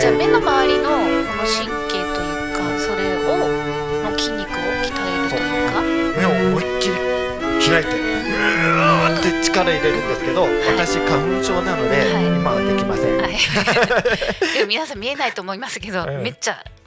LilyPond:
<<
  \new Staff \with { instrumentName = "violin" } { \time 4/4 \tempo 4 = 144 a'4 d''4 e''2 | fis''1~ | fis''2~ fis''8. g''4 fis''16~ | fis''4.~ fis''16 e''2 dis''16~ |
dis''4.~ dis''16 e''4 fis''4 gis''16~ | gis''4 g''2.~ | g''4 f''2 e''4~ | e''4 d''2 c''4 | }
  \new Staff \with { instrumentName = "viola" } { \time 4/4 fis'8 g'8 a'4. b'8 cis''4 | d''2 a'2~ | a'2~ a'8. b'4 cis''16~ | cis''8. b'2 ais'4 b'16~ |
b'4.~ b'16 gis'4 b'4~ b'16~ | b'2. c''4~ | c''8 b'8 a'4 g'2 | a'2 g'2 | }
  \new Staff \with { instrumentName = "viola" } { \time 4/4 d'8 e'8 fis'4 e'4 a'4~ | a'2 d'2~ | d'2.~ d'8. cis'16~ | cis'8. d'4 e'4 fis'4~ fis'16~ |
fis'4.~ fis'16 e'4 dis'4 e'16~ | e'2.~ e'8 f'8 | g'8 e'8 f'8 e'8 d'4 c'4~ | c'2 b4 e'4 | }
  \new Staff \with { instrumentName = "cello" } { \time 4/4 d4 d'4 cis'4 a4 | d'2.~ d'8. d16~ | d4.~ d16 d'4 b4 ais16~ | ais8. b4 cis'4 fis4 b16~ |
b4.~ b16 cis'4 b8 a8 gis16~ | gis8 e4. e'4 c'8 d'8 | e'8 c'8 d'8 c'8 b4 c'8 b8 | a8 g8 f4 g4 c4 | }
>>